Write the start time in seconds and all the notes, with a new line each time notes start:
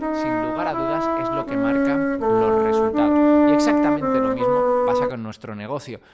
0.00 D#4
0.72 E4
1.45 C#4
2.20 A3
2.91 D4
3.99 C4
4.37 B3